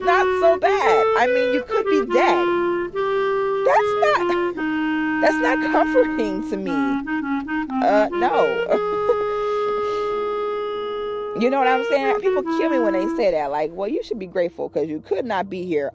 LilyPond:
\new Staff \with { instrumentName = "clarinet" } { \time 4/4 \tempo 4 = 145 fis'4. g'8 a'4 b'4 | a'8 g'8 f'2 g'4~ | g'4 gis'4 f'4 dis'4~ | dis'1 |
cis'4 dis'8 cis'8 dis'8 c'8 cis'8 f'8 | ais'4 gis'2.~ | gis'1 | ais'4 gis'8 fis'8 e'2 | }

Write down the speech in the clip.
not so bad. I mean, you could be dead. That's not that's not comforting to me. Uh no. You know what I'm saying? People kill me when they say that. Like, well, you should be grateful because you could not be here.